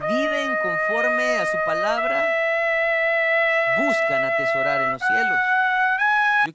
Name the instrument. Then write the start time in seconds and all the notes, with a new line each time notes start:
trumpet
0.00 D#5
1.96 E5
5.00 F#5
5.98 G#5